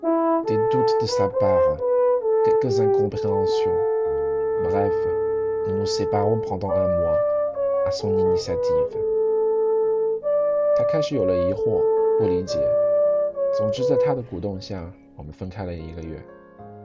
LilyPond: \new Staff \with { instrumentName = "horn" } { \time 4/4 \tempo 4 = 135 e'4 a'4. b'8 c''4 | b'4 a'4 g'4 a'4~ | a'1~ | a'2. d''4~ |
d''4 cis''4 a'4 b'4 | a'2. d''4~ | d''4 cis''4 a'2 | d''2 cis''4 b'4 | }